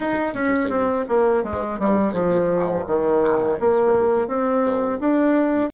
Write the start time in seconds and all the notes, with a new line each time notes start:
0.00 D#4
0.34 C#4
0.69 C4
1.08 A#3
1.43 G#3
1.79 G3
2.13 F3
2.86 D#3
3.59 A#3
4.27 C4
4.99 D4